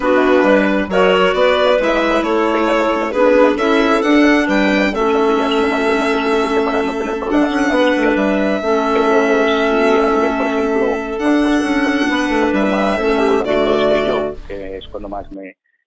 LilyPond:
<<
  \new Staff \with { instrumentName = "violin" } { \time 4/4 \tempo 4 = 134 b'2 cis''4 d''4 | e''4 cis''2 b'4 | e''4 fis''4 g''4 e''4~ | e''1~ |
e''16 fis''2 e''4.~ e''16~ | e''1~ | e''4 fis''2. | e''2 d''2 | }
  \new Staff \with { instrumentName = "clarinet" } { \time 4/4 fis'4 b'4 ais'4 b'4~ | b'4 a'2 gis'4 | a'2 b'4 a'4~ | a'1~ |
a'4~ a'16 b'2 a'8.~ | a'1~ | a'2. b'4~ | b'4 a'8 g'8 fis'2 | }
  \new Staff \with { instrumentName = "clarinet" } { \time 4/4 d'2 fis'2 | e'2. d'4 | e'4 d'2 cis'4~ | cis'1~ |
cis'16 d'2. cis'8.~ | cis'1~ | cis'4 d'2.~ | d'4 cis'4 a2 | }
  \new Staff \with { instrumentName = "bassoon" } { \time 4/4 b4 g4 fis4 b4 | gis4 a2 b4 | cis'4 d'4 g4 a4~ | a1~ |
a16 d'8 cis'8 b8 a8 g4 a8.~ | a1~ | a4 d'4 cis'4 b8 a8 | g4 a4 d2 | }
>>